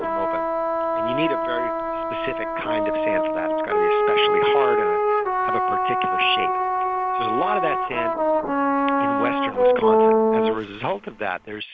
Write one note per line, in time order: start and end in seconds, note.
0.00 2.64 E4
2.64 3.69 D#4
3.69 5.25 G#4
5.25 7.90 F#4
7.94 8.16 E4
8.16 8.43 D#4
8.46 9.52 C#4
9.53 9.78 B3
9.78 10.57 A3